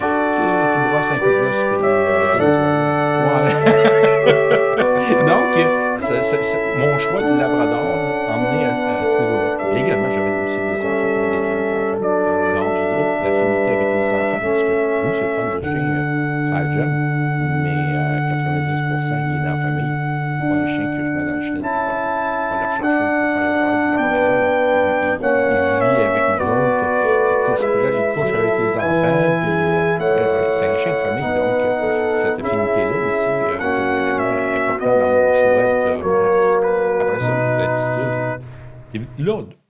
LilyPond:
<<
  \new Staff \with { instrumentName = "trumpet" } { \time 4/4 \tempo 4 = 50 d''4. e''8 fis''4 e''4 | d''4 e''4 fis''2 | e''2 d''8 e''4.~ | e''4 fis''2.~ |
fis''2 a''4 fis''4 | g''4 fis''8 e''8 d''4 e''4 | gis''4 fis''2 e''4 | fis''8 e''8 dis''4 cis''8 b'4. | }
  \new Staff \with { instrumentName = "horn" } { \time 4/4 a'4 b'8 cis''8 d''4 cis''4 | b'4 a'2 b'4~ | b'4 a'2 b'4 | a'1~ |
a'1 | b'4 cis''4 b'4. a'8 | b'8 gis'8 cis''4 b'8 a'8 gis'4 | fis'1 | }
  \new Staff \with { instrumentName = "trombone" } { \time 4/4 fis'4 g'4 a'4. g'8 | fis'4 e'4 d'2~ | d'4 cis'4 d'2 | cis'4 d'2.~ |
d'2 e'4 d'4~ | d'4 cis'4 fis'4 e'4~ | e'2 dis'4 e'4 | cis'4 b4 ais4 dis'4 | }
  \new Staff \with { instrumentName = "tuba" } { \time 4/4 d'4 g4 d4 a4 | b4 cis'4 d'8 cis'8 b8 a8 | g2 fis4 g4 | a4 d2.~ |
d4 d'4 cis'4 d'4 | b4 ais4 b8 a8 gis8 fis8 | e4 a4 b4 cis'4 | ais4 b4 fis4 b,4 | }
>>